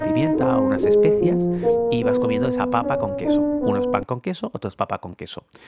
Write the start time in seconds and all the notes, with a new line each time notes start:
0.00 D#4
0.38 C4
0.81 G#3
1.20 F3
1.62 A#3
2.01 B3
2.82 C#4
3.24 D4
3.61 B3